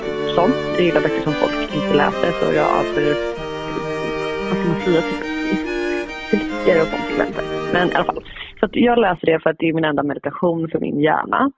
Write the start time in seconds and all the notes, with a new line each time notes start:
0.00 D3 A3 F#4 D5
0.86 D4 F#4 A4
1.07 C4 E4
1.26 B3 D4 D5 G5
1.51 A3
1.69 G3 G4 C5 D5
1.88 B4
2.11 C4 C5 D#5
2.31 A#3
2.51 A3 F4 F5
2.72 D#5
2.92 A#3 A#4 D5
3.35 D#3 G4 D#5
4.39 G3
4.78 A#3 D4 F5
5.22 D#4 G5
5.63 D4 F4 G#5
6.06 D#4 G5
6.48 G#3 C5 F5
6.88 A#3 D4 A#4
7.08 G#4
7.31 D#3 A#3 G4 D#5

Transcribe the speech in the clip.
sånt. Jag gillar böcker som folk inte läser så jag avskyr, vad ska man säga, typ deckare och sånt inte. Men i alla fall. Så jag läser det för att det är min enda meditation för min hjärna.